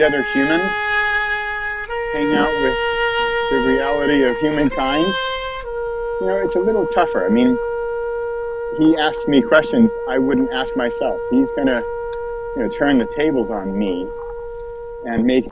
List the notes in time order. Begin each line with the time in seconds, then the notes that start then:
0.00 G#4
1.88 A#4
4.70 C5
5.64 A#4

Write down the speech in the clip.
other humans, hang out with the reality of humankind. You know, it's a little tougher. I mean, he asks me questions I wouldn't ask myself. He's gonna, you know, turn the tables on me and make